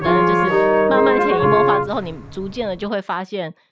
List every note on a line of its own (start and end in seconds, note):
0.00 0.49 F3
0.00 0.50 F4
0.00 0.46 G#4
0.00 0.92 C#5
0.46 0.91 G3
0.46 1.17 D#4
0.46 1.15 A#4
0.91 1.37 G#3
0.91 1.36 C5
1.17 1.28 F4
1.17 1.87 G#4
1.29 1.40 F#4
1.36 1.87 C#3
1.36 1.88 F4
1.36 1.82 C#5